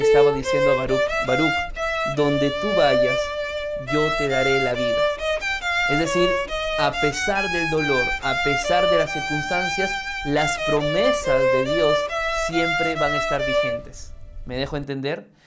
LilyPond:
\new Staff \with { instrumentName = "violin" } { \time 4/4 \tempo 4 = 139 a'4 c''4 d''8 e''8 f''4 | e''4 d''2.~ | d''4 e''4 f''4 d''4 | dis''8 g''8 f''4 cis''4 dis''4 |
f''8 fis''8 gis''4 g''4 f''4 | d''4 g''2. | f''8 dis''8 d''4 c''4 d''4 | e''4 f''4 e''4 d''4 | }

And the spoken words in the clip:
estaba diciendo a Baruch, Baruch, donde tú vayas, yo te daré la vida. Es decir, a pesar del dolor, a pesar de las circunstancias, las promesas de Dios siempre van a estar vigentes. ¿Me dejo entender?